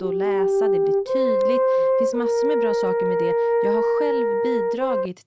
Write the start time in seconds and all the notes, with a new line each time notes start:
0.00 G4
1.05 C5
2.13 A#4
4.79 C5